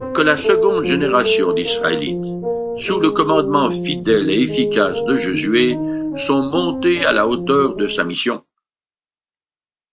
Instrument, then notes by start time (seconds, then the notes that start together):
tuba
0.00 C4
0.42 A3
0.83 F3
1.00 G3
1.22 A3
1.64 A#3
2.05 F3
2.42 A#3
2.86 G#3
3.28 G3
3.63 F3
4.08 D#3
4.48 G#3
4.91 A#3
5.29 D#3
5.70 D#4
6.11 C#4
6.53 C4
6.97 C#4
7.34 F3
7.56 F#3
7.75 G#3